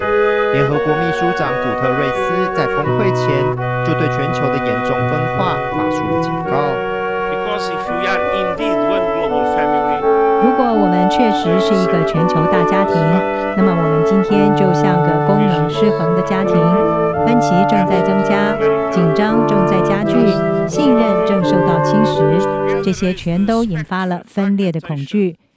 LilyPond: <<
  \new Staff \with { instrumentName = "flute" } { \time 4/4 \tempo 4 = 84 dis''4 fis''4 dis''4 cis''4 | b'4 dis''2. | b'4 cis''2 d''4 | e''4 fis''4 g''4 fis''4 |
e''4 d''4 e''2 | fis''2 cis''4 d''4 | f''4 e''2 d''4 | e''4 d''4 c''4 b'4 | }
  \new Staff \with { instrumentName = "clarinet" } { \time 4/4 b'4 cis''4. b'4 ais'8 | fis'4 b'2.~ | b'4 ais'2 b'4 | a'1~ |
a'8 g'8 fis'4 b'4 a'4~ | a'1~ | a'4 ais'4 a'8 g'8 f'4 | g'4 a'4 g'8 fis'8 g'4 | }
  \new Staff \with { instrumentName = "trombone" } { \time 4/4 gis'4 fis'2. | dis'4 fis'2.~ | fis'1 | e'4 d'4 cis'4 d'4 |
cis'4 d'2 cis'4 | d'2 e'4 a4 | d'2 cis'4 a4 | g4 a4 d'2 | }
  \new Staff \with { instrumentName = "tuba" } { \time 4/4 gis4 ais4 b4 fis4 | b,2 b4 b,8 cis8 | dis8 e8 fis2 b8 cis'8 | d'8 cis'8 b4 a4 d'4 |
a4 b8 a8 g4 a4 | d2 a4 f8 e8 | d4 g4 a4 d4 | e4 fis4 d4 g4 | }
>>